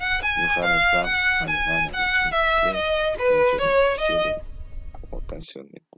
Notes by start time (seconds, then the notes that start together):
0.00 F#5
0.22 G#5
0.62 F5
1.04 F#5
1.47 G#5
1.93 F#5
2.31 E5
2.73 D#5
3.18 B4
3.58 C#5
3.97 D#5